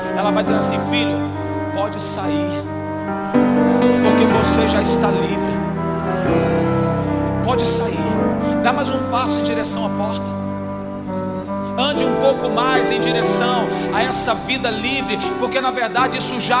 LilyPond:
\new Staff \with { instrumentName = "bassoon" } { \time 4/4 \tempo 4 = 136 dis'8 d'8 c'4 d'4 dis'4~ | dis'4 d'4 dis'2 | dis4 dis'4 d'4 ais4 | dis'4 e'4 f'4 e'4 |
d'4 ais4 dis'4 d'4 | c'4 d'4 g2~ | g4 fis4 g4 a4 | d2 g4 g,4 | }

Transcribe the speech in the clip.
ela vai dizendo assim: filho, pode sair, porque você já está livre. Pode sair, dá mais um passo em direção à porta. Ande um pouco mais em direção a essa vida livre, porque na verdade isso já